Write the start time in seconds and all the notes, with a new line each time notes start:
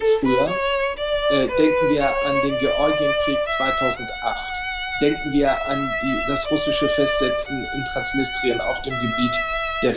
0.00 A4
0.24 B4
0.47 C#5
0.96 D5
1.48 B4
2.00 C#5
2.48 D5
3.46 E5
3.96 F#5
5.46 E5
6.44 D5
7.45 F#5
8.89 E5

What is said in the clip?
früher. Äh, denken wir an den Georgienkrieg 2008. Denken wir an die, das russische Festsetzen in Transnistrien auf dem Gebiet der